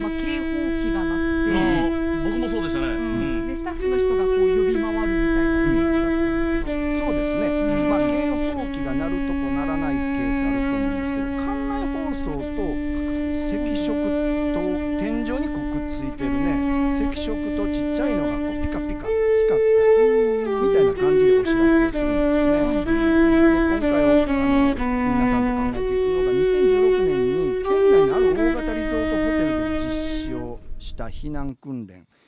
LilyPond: \new Staff \with { instrumentName = "viola" } { \time 4/4 \tempo 4 = 63 e'1 | fis'4 e'2 d'4~ | d'4 cis'2.~ | cis'4 d'2.~ |
d'4 cis'4 d'2 | a'4. g'8 fis'8 e'8 d'4 | e'4 d'8 cis'8 b4 fis'4~ | fis'4 g'8 fis'16 e'16 dis'2 | }